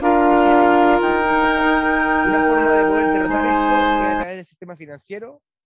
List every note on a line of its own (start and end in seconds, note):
0.00 1.00 D4
0.00 1.23 F4
0.00 3.27 A#4
0.00 1.01 F5
1.01 2.26 D#4
1.01 3.26 G5
1.23 4.23 D#4
2.27 3.27 D#3
3.26 4.23 G#3
3.26 4.23 C5
3.26 4.23 G#5